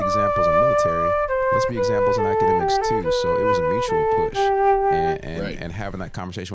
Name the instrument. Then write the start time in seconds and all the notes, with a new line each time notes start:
flute
0.00 D5
1.28 C5
1.75 B4
2.17 A4
2.59 G4
2.80 A4
3.03 B4
3.87 A4
4.34 G4